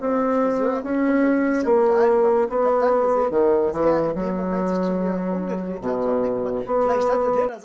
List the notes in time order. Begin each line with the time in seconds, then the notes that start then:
0.00 C4
0.83 C#4
1.64 A#3
2.49 B3
3.30 D#3
3.72 E3
4.14 F#3
5.80 B2
6.66 B3